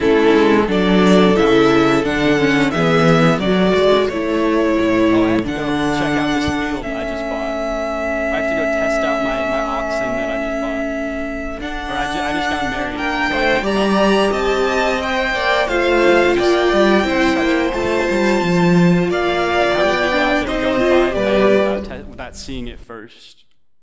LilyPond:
<<
  \new Staff \with { instrumentName = "violin" } { \time 4/4 \tempo 4 = 88 a'4 d''4 e''4 fis''4 | e''4 d''4 cis''2 | fis''2 e''2~ | e''1~ |
e''4 fis''2 g''4 | ais''4 a''4 g''4 f''4 | g''2 a''2 | f''4 g''4 dis''4 d''4 | }
  \new Staff \with { instrumentName = "violin" } { \time 4/4 e'4 a'2. | gis'4 a'2.~ | a'1~ | a'1~ |
a'2. ais'8 c''8 | d''4 dis''4. d''8 c''4 | d''4 c''2. | d''2 c''4 b'4 | }
  \new Staff \with { instrumentName = "viola" } { \time 4/4 cis'4 d'4 e'4 d'8 cis'8 | b4 fis'4 e'2 | d'2 cis'2~ | cis'1~ |
cis'4 d'2. | g'2 c''4 f'4~ | f'4 e'4 f'2~ | f'4. d'8 dis'8 f'8 g'4 | }
  \new Staff \with { instrumentName = "cello" } { \time 4/4 a8 gis8 fis4 cis4 d4 | e4 fis8 gis8 a4 a,4 | d2 a2~ | a1~ |
a4 d'2 ais8 a8 | g4 c'4. ais8 a4 | ais8 g8 c'8 ais8 a8 g8 f4 | ais4 b4 c'4 g4 | }
>>